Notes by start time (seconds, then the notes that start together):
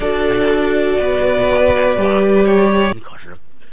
0.00 D4 F#4 A4 D5
0.98 B3 B4
1.96 G3 G4
2.45 C#5